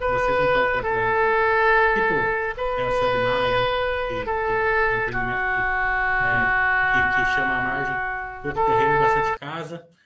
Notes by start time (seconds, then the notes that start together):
0.00 B4
0.83 A4
2.57 B4
4.25 A4
5.12 F#4
8.55 A4